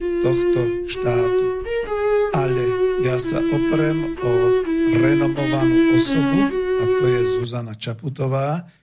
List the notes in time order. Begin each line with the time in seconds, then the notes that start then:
0.00 F4
0.94 F#4
1.65 A#4
1.86 G#4
2.32 F#4
3.23 E4
4.17 F#4
4.65 E4
5.37 D#4
5.59 E4
6.05 C#4
6.49 F#4